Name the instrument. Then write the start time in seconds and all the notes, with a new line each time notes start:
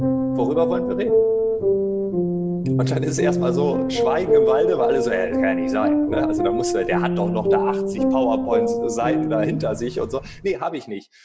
tuba
0.00 C4
0.53 B3
1.07 A3
1.60 G3
2.12 F3
2.63 C3
3.18 F3
3.71 C4
3.95 A#3
4.26 A3
4.77 A#3
5.31 C4
5.81 D4
6.11 D#4
6.38 F4
6.89 F3
7.43 G3
7.97 C4
8.48 A#3
9.01 D#3